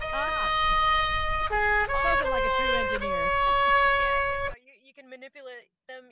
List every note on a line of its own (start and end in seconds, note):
0.00 1.50 D#5
1.50 1.88 G#4
1.88 2.23 C#5
2.23 2.98 C5
3.00 4.50 C#5